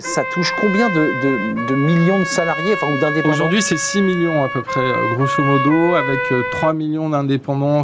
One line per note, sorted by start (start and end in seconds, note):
0.03 1.56 C5
1.56 4.66 C#5
4.67 5.18 C5
5.19 5.69 C#5
5.69 6.73 B4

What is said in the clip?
Ça touche combien de, de- de millions de salariés enfin, ou d'indépendants? Aujourd'hui, c'est 6 millions à peu près, euh, grosso modo, avec euh, 3 millions d'indépendants